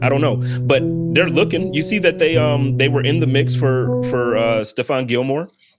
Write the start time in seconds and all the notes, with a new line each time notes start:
0.00 B2
0.76 E3
1.56 F#3
2.33 B2
3.84 B3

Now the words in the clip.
I don't know, but they're looking. You see that they um they were in the mix for for uh Stephon Gilmore,